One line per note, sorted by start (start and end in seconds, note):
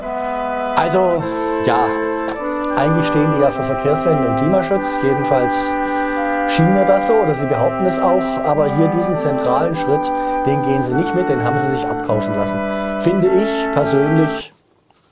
0.00 1.18 G#3
0.00 1.19 B3
0.00 1.17 B4
0.00 1.18 E5
1.17 2.36 A3
1.17 2.36 E4
1.17 2.64 A4
1.17 2.34 C5
2.34 3.53 B3
2.34 3.53 D4
2.34 3.51 D5
2.68 10.90 G4
3.53 4.70 C4
3.53 4.71 E5
4.71 7.36 B3
4.71 7.36 D4
4.71 6.15 G5
6.15 7.33 F5
7.35 8.54 C4
7.35 8.53 E5
8.54 9.12 G3
8.54 9.13 B3
8.54 9.71 D5
9.12 9.70 A3
9.12 9.70 C4
9.70 10.88 B3
9.70 13.22 D4
9.70 10.88 G5
10.88 12.06 A3
10.88 12.07 F#4
10.88 12.06 F#5
12.06 13.22 G3
12.06 13.23 B4
12.06 14.41 E5
13.22 14.40 A3
13.22 14.39 C#4
13.22 13.82 A4
13.83 14.41 G4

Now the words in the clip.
Also, ja, Eigentlich stehen die ja für Verkehrswende und Klimaschutz. Jedenfalls schien mir das so oder sie behaupten es auch. Aber hier diesen zentralen Schritt, den gehen sie nicht mit, den haben sie sich abkaufen lassen. Finde ich persönlich